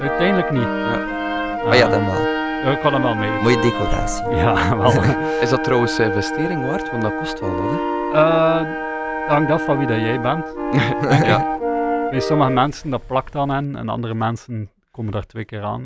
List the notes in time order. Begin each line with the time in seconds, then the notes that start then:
0.00 D#3 A#3 G4 D#5
0.54 G3 D#4 A#4
1.05 G#3 C5 F5
1.57 A#3 D4 A#4
2.10 D#3 D#4 G5
2.67 D#4
2.91 D4
3.14 C4 C5
3.44 A#3
3.70 G#3 F5
4.22 A#3 D4 A#4
4.74 D#3 D#4 G5
6.87 D#4
7.38 D4 F4 A#5
8.13 G#5
8.42 D#4 G5
10.52 D4 F4 G#5
11.05 D#4 G5
11.58 A#3 D4 F5
12.10 D#3 G4 D#5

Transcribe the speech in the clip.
Uiteindelijk niet. Ja. Maar je had hem wel. ja, ik had hem wel mee. Mooie decoratie. Ja, wel. Is dat trouwens een investering waard? Want dat kost wel wat, hè? Eh, dat hangt af van wie dat jij bent. Ja. ik. Bij sommige mensen dat plakt aan hen en andere mensen komen daar twee keer aan